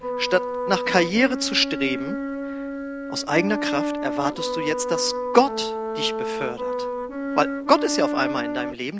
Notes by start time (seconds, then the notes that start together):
0.00 B3
1.14 C#4
3.27 D4
4.35 B3
5.44 A3
6.56 B3
7.08 C#4
7.65 D4